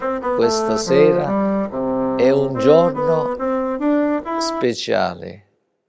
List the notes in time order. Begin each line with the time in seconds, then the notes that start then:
0.00 C4
0.21 B3
0.41 A3
0.86 F3
1.26 G3
1.70 C3
2.53 C4
2.94 B3
3.38 C4
3.79 D4
4.24 E4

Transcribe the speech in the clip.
questa sera è un giorno speciale